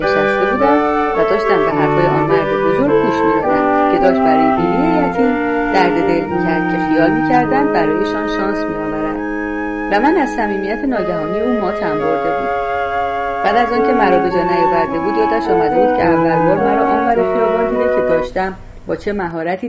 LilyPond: <<
  \new Staff \with { instrumentName = "flute" } { \time 4/4 \tempo 4 = 105 g''4 fis''4 e''4 d''4~ | d''4 c''4 d''4 e''4 | f''2. g''4~ | g''4 dis''2. |
gis''2. dis''4~ | dis''4 f''2. | fis''4 a''4 gis''4 fis''4 | gis''4 fis''4 e''4 dis''4 | }
  \new Staff \with { instrumentName = "flute" } { \time 4/4 d''2 cis''4 a'4 | b'4 a'4 g'2 | a'4 ais'2.~ | ais'4 c''2.~ |
c''1~ | c''4 cis''2.~ | cis''2. a'8 b'8~ | b'4 cis''4 ais'4 b'4 | }
  \new Staff \with { instrumentName = "clarinet" } { \time 4/4 b'4 a'4. g'8 fis'4 | g'4 e'4 d'4 c'4~ | c'4 d'2 dis'4~ | dis'1~ |
dis'2. gis'4~ | gis'1 | cis'4 fis'4 e'4. dis'8 | e'8 dis'8 cis'4 fis'2 | }
  \new Staff \with { instrumentName = "tuba" } { \time 4/4 g4 d'4 a4 d4 | g4 a4 b4 c'4 | f4 ais4 gis8 g8 f4 | dis4 gis2.~ |
gis1~ | gis4 cis'2. | a8 gis8 fis4 cis'4 a8 b8 | e4 ais4 fis4 b4 | }
>>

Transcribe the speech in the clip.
نشسته بودم و داشتم به حرفای آن مرد بزرگ گوش می‌دادم که داشت برای بیلی یتیم درد دل می‌کرد که خیال می‌کردند برایشان شانس میآورد. و من از صمیمیت ناگهانی او ماتم برده بود. بعد از آنکه مرا به جا نیاورده بود یادش آمده بود که اول بار مرا آنور خیابان دیده که داشتم با چه مهارتی